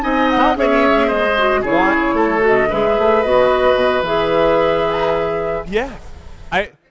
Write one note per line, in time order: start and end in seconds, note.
0.00 0.56 C4
0.00 0.54 D#4
0.00 0.57 D#5
0.00 0.29 G#5
0.30 0.56 F#5
0.55 1.10 C#4
0.55 1.35 G#4
0.55 1.06 C#5
0.55 1.09 E5
1.06 1.63 G#3
1.06 1.60 C5
1.06 1.62 D#5
1.37 1.64 F#4
1.61 2.13 C#3
1.61 2.39 E4
1.61 2.15 G#4
1.61 2.45 C#5
2.13 2.67 A3
2.13 2.68 A4
2.39 2.66 F#4
2.46 2.72 D#5
2.70 2.98 G#3
2.70 3.24 G#4
2.70 5.64 B4
2.70 3.22 E5
2.98 3.24 A3
3.22 3.75 B3
3.22 4.04 F#4
3.22 4.03 D#5
3.75 4.01 B2
4.02 5.62 E3
4.02 5.65 G#4
4.02 5.67 E5